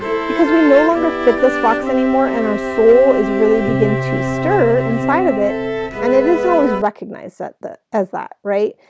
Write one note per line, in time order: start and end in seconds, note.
0.00 0.95 A3
0.00 0.45 E4
0.00 0.91 A4
0.00 0.91 C5
0.45 0.91 F4
0.93 1.81 B3
0.93 1.38 E4
0.93 5.46 G4
0.93 1.84 D5
1.38 1.82 D4
1.81 3.63 C4
1.81 5.91 C4
1.81 6.82 E5
3.66 5.00 C3
5.00 5.91 C4
5.46 5.91 A4
5.92 6.82 G#3
5.92 6.82 B3
5.92 6.82 B4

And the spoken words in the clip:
because we no longer fit this box anymore and our soul is really begin to stir inside of it and it isn't always recognized the, as that right?